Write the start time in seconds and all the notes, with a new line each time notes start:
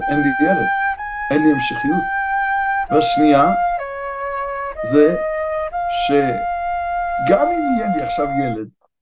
0.00 G5
0.97 G#5
1.90 G5
2.88 F5
3.78 C#5
4.74 D#5
5.71 F5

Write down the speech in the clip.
אין לי ילד, אין לי המשכיות. והשנייה זה שגם אם יהיה לי עכשיו ילד,